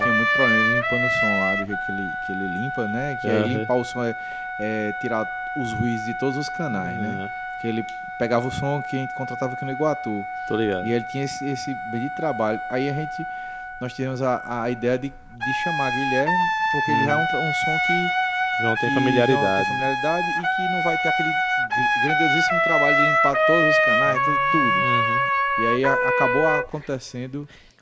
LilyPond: \new Staff \with { instrumentName = "trumpet" } { \time 4/4 \tempo 4 = 72 d''4 e''4 fis''2~ | fis''1~ | fis''1~ | fis''1~ |
fis''2~ fis''8 gis''4 a''8~ | a''8 fis''2 gis''4.~ | gis''8 fis''4. gis''8 fis''8 e''4 | dis''4 cis''2 b'4 | }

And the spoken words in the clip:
tinha muito problema ele limpando o som lá, do jeito que ele, que ele limpa, né? Que aí limpar o som é, é tirar os ruídos de todos os canais, né? Que ele pegava o som que a gente contratava aqui no Iguatu. Tô ligado. E ele tinha esse, esse bem de trabalho. Aí a gente, nós tivemos a, a ideia de, de chamar Guilherme, porque ele já é um, tra- um som que João Hum. tem familiaridade. João tem familiaridade e que não vai ter aquele gr- grandiosíssimo trabalho de limpar todos os canais, tudo. tudo. Uhum. E aí a- acabou acontecendo.